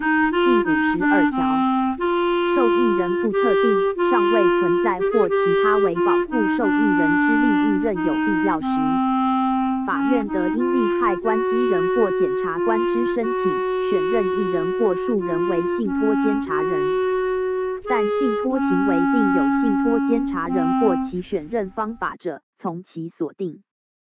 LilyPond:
\new Staff \with { instrumentName = "clarinet" } { \time 4/4 \tempo 4 = 91 dis'8 f'8 dis'8 d'8 c'4 f'4~ | f'4 g'4 f'4. g'16 gis'16 | g'4 f'8 dis'8 d'2 | dis'4 c'2 cis'8 dis'8 |
f'4 fis'2 f'4 | fis'2. f'4 | cis'4 fis'2 gis'4 | cis'2. c'4 | }